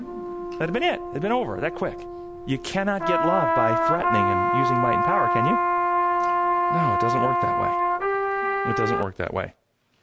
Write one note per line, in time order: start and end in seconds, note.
0.00 2.99 F4
2.99 3.99 E4
4.02 8.00 F4
8.00 9.00 G4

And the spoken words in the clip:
That'd been it. It'd been over that quick. You cannot get love by threatening and using might and power, can you? No, it doesn't work that way. It doesn't work that way.